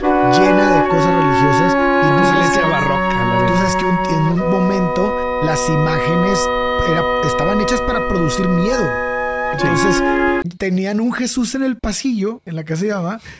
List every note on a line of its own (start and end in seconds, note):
0.00 0.87 D4
0.00 1.74 F#4
0.00 0.83 B4
0.00 0.43 F#5
0.43 0.86 G#5
0.83 2.61 C#4
0.83 4.31 C#5
0.83 1.74 A5
1.74 2.62 F4
1.74 2.61 G#5
2.61 4.36 F#3
2.61 9.57 F#4
2.61 4.34 A#5
4.34 9.58 B3
4.34 9.57 D#5
4.34 8.68 F#5
8.68 10.41 G#5
9.57 10.42 C#4
9.57 10.42 F4
9.57 10.00 C#5
10.03 10.42 G#4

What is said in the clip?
llena de cosas religiosas. Y Como tú sabes iglesia que, barroca, la verdad. Tú sabes que un- en un momento las imágenes era, estaban hechas para producir miedo. Entonces tenían un Jesús en el pasillo, en la casa de mamá,